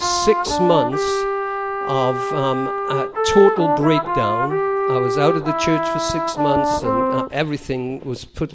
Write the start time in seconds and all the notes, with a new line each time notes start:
0.00 F4
0.48 D4
0.91 G4
3.15 A4
3.57 D4
3.81 E4
4.05 F4
4.49 G4
5.45 E4
6.35 D4
6.83 C4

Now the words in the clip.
six months of um, total breakdown. I was out of the church for six months and uh, everything was put